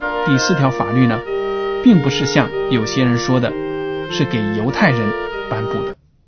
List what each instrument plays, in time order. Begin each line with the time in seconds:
0.00 tuba A#3, horn D4, oboe F4 A#4
0.31 horn D#4, oboe C5
0.63 horn F4, oboe A#4 D5
1.23 tuba G3, horn G4, oboe D#5
1.87 tuba D3, horn G#4, oboe F5
2.49 tuba G3, horn G4, oboe D#5
2.80 horn F4, oboe D5
3.09 tuba A#3
3.43 tuba D#3, horn G4, oboe C5
4.06 tuba F3, horn F4, oboe A4
4.67 tuba A#3, oboe A#4 D5
5.02 tuba A3
5.30 tuba G3, horn G4, oboe D#5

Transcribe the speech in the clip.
第四条法律呢，并不是像有些人说的，是给犹太人颁布的，